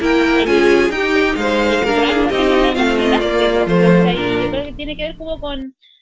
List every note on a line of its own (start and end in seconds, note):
0.00 0.46 A#3
0.00 0.45 E4
0.00 0.46 A#4
0.00 0.46 G5
0.45 0.89 C#4
0.45 0.91 F4
0.45 0.94 G#4
0.45 0.91 G#5
0.89 1.35 D#4
0.89 1.85 D#4
0.89 1.39 G4
0.89 1.35 G5
1.35 1.81 G#3
1.35 1.84 C5
1.35 2.27 F5
1.83 2.29 A#3
1.83 2.32 D4
1.83 2.07 A#4
2.07 2.28 G#4
2.28 2.76 C4
2.28 2.73 D#4
2.28 2.74 G4
2.28 2.74 D#5
2.73 3.21 A3
2.73 3.18 C4
2.73 4.58 F4
2.73 2.97 F5
2.98 3.20 D#5
3.20 3.67 A#3
3.20 3.66 A#3
3.20 3.65 D5
3.66 4.12 F3
3.66 4.13 A3
3.66 4.13 C5
4.13 4.59 A#2
4.13 4.62 D4
4.13 4.61 A#4